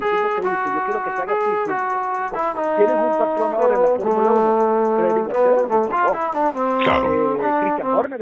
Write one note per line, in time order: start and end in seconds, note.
0.00 0.42 G#4
0.44 1.27 F#4
1.27 1.68 G#4
1.68 2.31 F#4
2.34 2.55 E4
2.55 3.57 D#4
3.57 3.99 B3
4.03 5.29 A3
5.30 5.68 B3
5.68 5.89 A3
5.91 6.12 F4
6.13 6.33 E4
6.33 6.54 D4
6.54 7.38 C4
7.41 7.81 D4
7.81 8.02 C4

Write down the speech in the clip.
un tipo que dice, yo quiero que se haga así, punto. Tienes un patrón ahora en la Fórmula 1. Frederick Vasseur es un patrón. Claro. Eh, Christian Horner